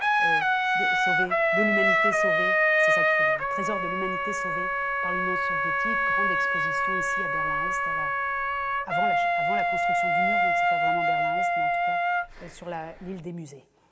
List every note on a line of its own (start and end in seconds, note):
0.00 0.41 G#5
0.41 1.25 F#5
1.30 2.11 E5
2.11 3.38 D#5
3.39 8.88 C#5
8.89 12.27 F5